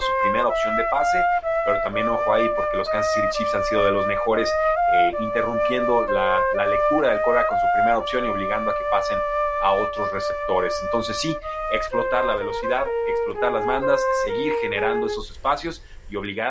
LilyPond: \new Staff \with { instrumentName = "flute" } { \time 4/4 \tempo 4 = 126 c''4 e''4 f''4 e''4 | d''2 dis''4 d''4~ | d''4 dis''4 f''8. d''4~ d''16~ | d''8. c''4 d''4 dis''4 f''16~ |
f''8. d''2.~ d''16~ | d''1 | dis''4 c''4 ais'8 c''16 cis''16 ais'4 | gis'4 c''4 ais'4 gis'4 | }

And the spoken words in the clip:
su primera opción de pase, pero también ojo ahí porque los Kansas City Chiefs han sido de los mejores eh, interrumpiendo la, la, lectura del quarterback con su primera opción y obligando a que pasen a otros receptores. Entonces sí, explotar la velocidad, explotar las bandas, seguir generando esos espacios y obligar